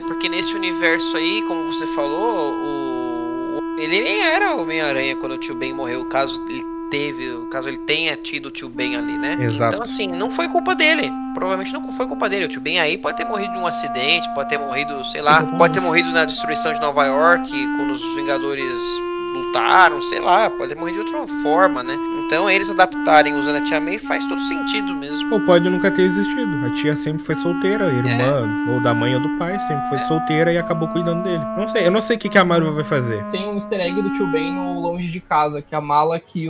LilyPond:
\new Staff \with { instrumentName = "clarinet" } { \time 4/4 \tempo 4 = 55 e'1~ | e'1 | d'4 c'2. | ais2 c'4 ais8 c'8 |
d'8 e'8 f'2 e'8 d'8 | e'4 d'4 cis'4 d'4~ | d'4 cis'4 d'4 b4 | a4. gis16 fis16 gis4 cis'4 | }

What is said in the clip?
Porque nesse universo aí, como você falou, o. o- Ele nem era Homem-Aranha quando o tio Ben morreu, caso ele teve, caso ele tenha tido o tio Ben ali, né? Exato. Então, assim, não foi culpa dele. Provavelmente não foi culpa dele. O tio Ben aí pode ter morrido de um acidente, pode ter morrido, sei lá, Exatamente. pode ter morrido na destruição de Nova York, quando os Vingadores lutaram, sei lá, pode morrido de outra forma, né? Então, eles adaptarem usando a Tia May faz todo sentido mesmo. Ou pode nunca ter existido. A tia sempre foi solteira, a irmã, É. ou da mãe ou do pai, sempre foi solteira e acabou cuidando dele. Não sei, eu não sei o que, que a Marvel vai fazer. Tem um easter egg do tio Ben no Longe de Casa, que a mala que